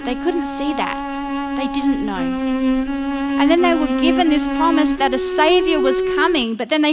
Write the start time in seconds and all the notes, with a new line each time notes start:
0.00 C#4
2.15 C4
2.85 C#4
3.57 C4
4.24 C#4
4.98 F#4